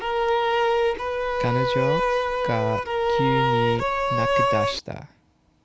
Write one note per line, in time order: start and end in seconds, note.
0.00 0.95 A#4
0.98 2.85 B4
2.85 3.79 A#4
3.79 4.74 C#5